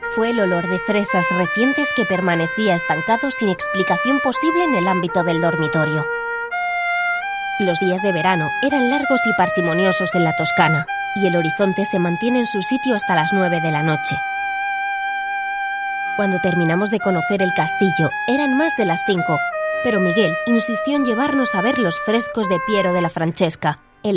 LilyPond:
\new Staff \with { instrumentName = "trumpet" } { \time 4/4 \tempo 4 = 83 ais'4. c''8 d''4 c''4~ | c''4 d''4 c''4 ais'4~ | ais'4 f''4 g''4 gis''4 | g''8 f''8 dis''4 f''4 g''4 |
gis''2 g''2~ | g''2.~ g''8 f''8 | g''4 gis''4 g''8 f''8 dis''4~ | dis''4 d''2 c''4 | }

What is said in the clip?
fue el olor de fresas recientes que permanecía estancado sin explicación posible en el ámbito del dormitorio. Los días de verano eran largos y parsimoniosos en la Toscana, y el horizonte se mantiene en su sitio hasta las nueve de la noche. Cuando terminamos de conocer el castillo, eran más de las cinco, pero Miguel insistió en llevarnos a ver los frescos de Piero de la Francesca, en